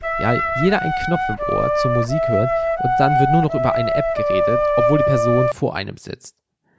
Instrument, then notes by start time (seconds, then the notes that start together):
flute
0.02 E5
0.68 F#5
1.37 D5
2.08 E5
2.76 F#5
3.47 E5
4.15 D5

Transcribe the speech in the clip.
ja, jeder einen Knopf im Ohr zur Musik hört und dann wird nur noch über eine App geredet, obwohl die Person vor einem sitzt.